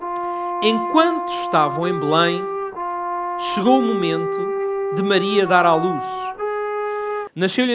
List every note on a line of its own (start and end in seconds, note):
0.00 1.81 F4
1.81 2.72 G4
2.75 3.64 F4
3.64 5.44 G4
5.44 6.35 F#4
6.38 7.27 G#4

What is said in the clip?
Enquanto estavam em Belém, chegou o momento de Maria dar à luz. Nasceu-lhe